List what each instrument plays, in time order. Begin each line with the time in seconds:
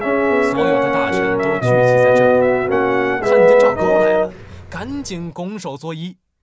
0.00 trombone C#4, tuba C#4, horn G#4, trumpet E5
0.30 tuba B3
0.53 tuba A#3, horn C#5, trumpet F#5
1.07 tuba F#3, horn A#4
1.38 trumpet E5
1.61 tuba B2, trombone B3, horn F#4, trumpet D#5
2.13 tuba B3
2.41 trumpet E5
2.67 tuba A#3, trombone C#4, trumpet F#5
3.19 tuba G#3, trombone B3, horn B4, trumpet E5
3.74 tuba F#3, trombone D#4, horn A#4, trumpet D#5